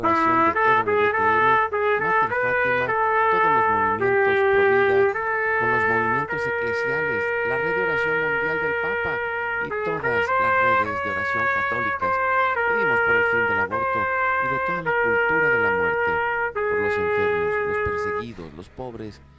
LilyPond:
\new Staff \with { instrumentName = "trumpet" } { \time 4/4 \tempo 4 = 105 e'4 a'8 gis'8 a'4 gis'8 a'8 | b'4 a'2 g'4~ | g'4 a'2 ais'4~ | ais'1~ |
ais'4 gis'8 ais'8 c''4 cis''4~ | cis''4 c''4 ais'2 | c''2 ais'2~ | ais'4 gis'2. | }